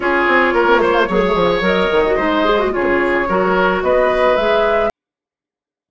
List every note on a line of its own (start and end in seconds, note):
0.00 0.25 C#4
0.00 1.08 F4
0.00 0.54 G#4
0.00 1.62 C#5
0.27 0.53 C4
0.53 1.07 A#3
0.53 0.81 A#4
0.81 1.08 C5
1.08 1.34 F#3
1.08 1.62 G#4
1.08 2.16 C#5
1.34 1.61 F3
1.61 1.88 F#3
1.61 2.02 A#4
1.61 2.73 D#5
1.92 2.19 D#3
2.05 2.17 F#4
2.16 2.73 G#3
2.16 2.45 D#4
2.16 2.70 C5
2.45 2.59 G#4
2.59 2.71 F#4
2.71 3.28 C#3
2.71 3.26 F4
2.71 3.28 G#4
2.71 3.82 C#5
3.28 3.82 F#3
3.28 4.38 F#4
3.28 3.82 A#4
3.82 4.36 B3
3.82 4.90 B4
3.82 4.36 D#5
4.36 4.90 G#3
4.36 4.90 G#4
4.36 4.90 E5